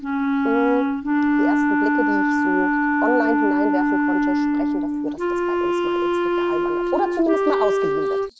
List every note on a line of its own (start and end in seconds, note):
0.00 1.03 C#4
1.03 5.16 D4
5.17 7.24 F4
7.25 8.29 G4